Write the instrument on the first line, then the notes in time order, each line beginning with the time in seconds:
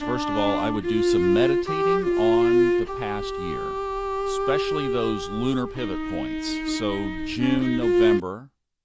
viola
0.00 D4
0.83 F4
1.66 G4
2.02 F4
2.87 G4
5.75 D#4
7.39 C#4
7.61 D#4
7.82 F4